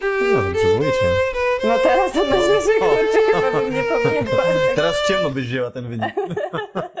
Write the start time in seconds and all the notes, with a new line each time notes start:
0.01 G4
0.53 A4
0.80 C5
1.33 B4
1.58 C5
2.14 D5
2.67 A4
3.70 A#4
4.26 C5
4.76 D5